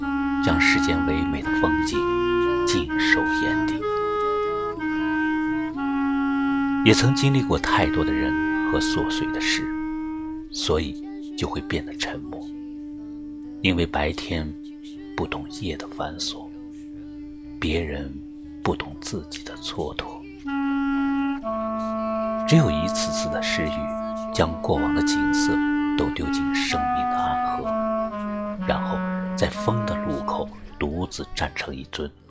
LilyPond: \new Staff \with { instrumentName = "clarinet" } { \time 4/4 \tempo 4 = 63 cis'4. dis'8 f'4 dis'4 | gis'4 dis'4 cis'2 | dis'2. d'4~ | d'1~ |
d'1~ | d'4. cis'4 a4.~ | a2 d'4. cis'8 | b4 a8 gis8 fis4 gis4 | }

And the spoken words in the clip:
将世间唯美的风景尽收眼底。也曾经历过太多的人和琐碎的事，所以就会变得沉默。因为白天不懂夜的繁琐，别人不懂自己的蹉跎。只有一次次的失语，将过往的景色都丢进生命的暗河，然后在风的路口独自站成一尊